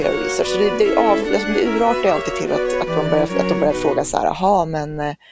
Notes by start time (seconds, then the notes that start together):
0.00 A#3 F#4 C#5 F#5
0.41 B3 B4 D5
0.81 C#4 E4 A4 E5
1.23 D4 F#5
1.47 G#4
1.63 C#4 E4 A#4 E5
1.83 B3 F#4 B4
2.05 A#3 G4 C#5
2.26 F#4
2.46 B3 B4 D5
2.65 C#5
2.86 E3 G4 D5
3.11 E4
3.26 F#3 C#4 A#4 C#5
3.48 D4
3.56 E4
3.68 B2 D#4 F#4 B4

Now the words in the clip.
att göra research. Så det, det, av, alltså det urartar ju alltid till att, att, man börjar, att de börjar fråga så här, jaha, men eh,